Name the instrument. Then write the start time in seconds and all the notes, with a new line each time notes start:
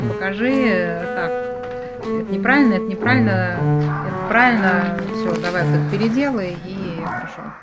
double bass
0.00 G#3
0.48 A3
0.98 B3
2.03 A3
2.26 G3
2.51 A3
3.03 A2
3.56 D3
4.08 F#3
4.57 G3
5.08 A3
5.57 D3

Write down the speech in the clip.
Mm. Покажи, э, так, это неправильно, это неправильно, это правильно, все, давай это переделай и хорошо.